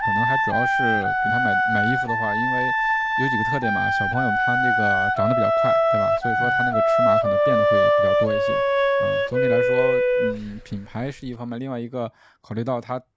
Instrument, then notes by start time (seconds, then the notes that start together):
clarinet
0.00 A5
0.50 G5
1.02 F#5
2.06 A5
3.62 G5
4.13 F#5
5.15 E5
6.21 F#5
6.72 E5
7.23 D5
8.25 C#5
9.32 B4